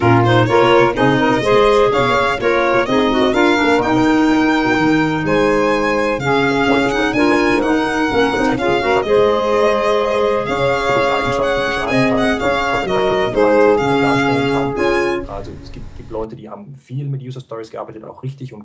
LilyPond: <<
  \new Staff \with { instrumentName = "violin" } { \time 4/4 \tempo 4 = 126 ais'8 c''8 cis''4 dis''2 | f''4 cis''4 dis''4 f''4 | g''2. gis''4~ | gis''4 f''4. fis''8 gis''4 |
fis''2 f''4 dis''4~ | dis''2 f''2 | fis''4 gis''8 fis''8 f''4 dis''4 | c''4 f''2 gis''4 | }
  \new Staff \with { instrumentName = "saxophone" } { \time 4/4 f'4 ais'4 gis'8 ais'8 c''4 | cis''4 f'4 dis'4 ais'4~ | ais'2. c''4~ | c''4 gis'2 ais'4~ |
ais'2 gis'8 ais'8 c''4~ | c''2 cis''2~ | cis''4 dis''4 cis''4 ais'4 | gis'1 | }
  \new Staff \with { instrumentName = "clarinet" } { \time 4/4 cis'8 dis'8 f'4 dis'4 gis'4~ | gis'4 ais'4 gis'8 fis'8 f'8 d'8 | dis'1~ | dis'4 cis'4. dis'8 f'4 |
dis'4 cis'8 dis'8 f'8 fis'8 gis'4~ | gis'1~ | gis'2. fis'4 | dis'4 cis'2 f'4 | }
  \new Staff \with { instrumentName = "tuba" } { \time 4/4 ais,4 ais4 c'4 gis4 | cis'4 ais4 c'4 d'8 ais8 | dis'2 dis4 gis4~ | gis4 cis4 cis'4 d'4 |
dis'4 ais8 c'8 cis'4 gis4~ | gis2 cis'2~ | cis'4 c'4 cis'4 fis4 | gis4 cis2 cis'4 | }
>>